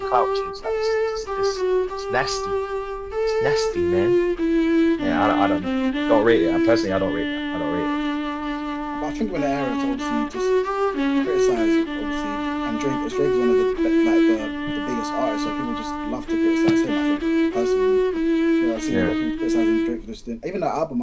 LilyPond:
\new Staff \with { instrumentName = "viola" } { \time 4/4 \tempo 4 = 96 g'4 a'4 g'8 fis'8 g'4~ | g'4 a'4 f'4 e'4 | d'4 c'8 d'8 e'4 d'4~ | d'2. cis'4 |
d'8 fis'8 g'8 cis'8 fis'8 e'8 d'4~ | d'4 fis'4 e'4 d'4~ | d'2 e'4 d'8 e'8 | fis'4 e'4 dis'4 e'4 | }